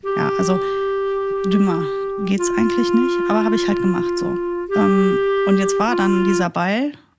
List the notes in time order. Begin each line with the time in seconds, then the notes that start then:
0.03 G4
2.36 F4
4.68 G4
5.87 F4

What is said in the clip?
Ja, also dümmer geht's eigentlich nicht, aber habe ich halt gemacht so. Ähm, und jetzt war dann dieser Ball